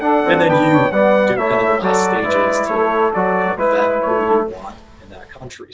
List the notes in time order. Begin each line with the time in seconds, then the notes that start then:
0.00 D4 A4 F#5
0.25 C4
0.46 B3 B4 G5
0.70 C#5
0.91 G3 B3 D5 F#5
1.36 A3 E4 C#5 E5
1.81 F#3 F#4 A4 D5
2.21 G#3 E4 B4
2.66 A3 A4 C#5
3.13 F#3 F#4 D5
3.56 G#3 E4 B4
4.01 A3 C#5
4.25 A4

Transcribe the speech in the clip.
And then you do kind of the last stages to kind of vet who you want in that country.